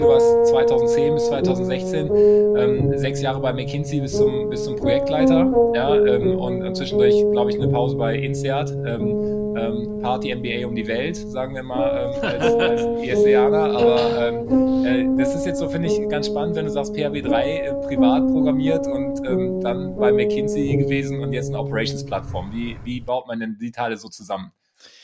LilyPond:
\new Staff \with { instrumentName = "tuba" } { \time 4/4 \tempo 4 = 87 ais2 fis4 gis4 | cis2 gis4 cis'8 c'8 | ais8 gis8 fis4 gis4 cis4~ | cis4 gis2.~ |
gis4 cis'4 ais4 gis4 | ais4 c'4 cis'4 gis4~ | gis4 cis'4 c'4 cis'4 | fis4 gis4 cis2 | }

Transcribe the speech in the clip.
Du warst 2010 bis 2016 ähm, sechs Jahre bei McKinsey bis zum bis zum Projektleiter, ja, ähm, und, und zwischendurch, glaube ich, eine Pause bei INSEAD. Ähm, ähm, Party MBA um die Welt, sagen wir mal, ähm, als, als ESCianer, aber ähm, äh, das ist jetzt so, finde ich, ganz spannend, wenn du sagst, PHP 3 äh, privat programmiert und ähm, dann bei McKinsey gewesen und jetzt eine Operations-Plattform. Wie, wie baut man denn die Teile so zusammen?